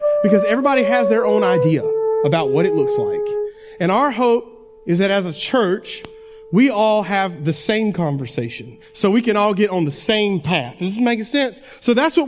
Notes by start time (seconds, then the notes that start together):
0.00 D5
0.60 C#5
1.16 B4
1.79 A4
2.36 G#4
3.52 A4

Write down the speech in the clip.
Because everybody has their own idea about what it looks like. And our hope is that as a church, we all have the same conversation. So we can all get on the same path. Does this make sense? So that's what